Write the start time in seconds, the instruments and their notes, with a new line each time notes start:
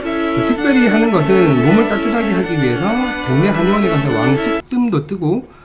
0.00 cello C#4, viola E4, violin A4 E5
0.55 cello D4, viola D4, violin F#5
1.07 cello A3, viola C#4, violin E5
1.64 cello B3, viola D4
1.91 cello C#4, viola E4
2.17 cello A3, viola C#4
2.42 viola D4, cello D4, violin F#5
2.72 cello C#4
2.97 cello B3, violin B4
3.27 cello A3
3.53 cello G3, violin E5
3.80 cello A3, viola C#4, violin A4
4.07 cello D4, viola D4, violin F#5
4.35 cello C#4, viola E4, violin E5